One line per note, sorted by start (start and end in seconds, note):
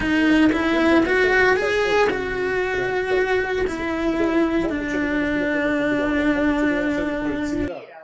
0.00 0.50 D#4
0.52 1.04 E4
1.05 1.56 F#4
1.56 2.08 G#4
2.09 3.66 F#4
3.67 4.69 E4
4.69 7.68 D4